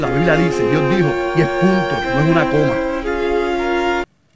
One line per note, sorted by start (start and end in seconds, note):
0.00 0.51 C#4
0.00 2.03 F4
0.00 1.00 G#4
0.00 0.51 F5
0.51 1.01 C4
0.51 3.05 G5
1.00 2.03 A#3
1.00 2.01 C#5
2.03 2.53 C4
2.03 3.05 E4
2.03 3.02 C5
2.53 4.04 C#4
3.02 4.04 F4
3.02 3.53 G#4
3.02 4.04 F5
3.57 4.04 A#4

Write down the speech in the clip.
la Biblia dice, Dios dijo, y es punto, no es una coma.